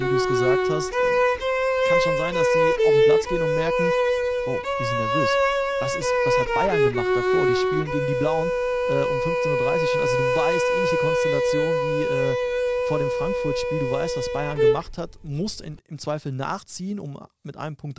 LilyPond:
\new Staff \with { instrumentName = "violin" } { \time 4/4 \tempo 4 = 130 fis'2 b'4 c''4~ | c''4 b'4 a'4 b'4~ | b'2 cis''2~ | cis''4 b'4 ais'8 gis'8 fis'4~ |
fis'4 b'2.~ | b'1~ | b'1~ | b'2.~ b'8 a'8 | }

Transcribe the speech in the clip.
wie du es gesagt hast, ähm, kann schon sein, dass sie auf den Platz gehen und merken, wow, die sind nervös. Was, ist, was hat Bayern gemacht davor? Die spielen gegen die Blauen äh, um 15.30 Uhr schon. Also du weißt, ähnliche Konstellation wie äh, vor dem Frankfurt-Spiel. Du weißt, was Bayern gemacht hat, musst in, im Zweifel nachziehen, um mit einem Punkt